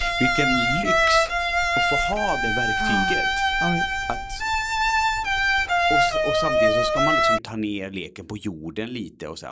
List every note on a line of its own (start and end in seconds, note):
0.00 0.84 F5
0.84 1.27 E5
1.29 2.15 F5
2.15 4.39 G5
4.39 5.24 A5
5.24 5.67 G5
5.68 6.11 F5
6.11 6.96 D#5
6.96 7.39 E5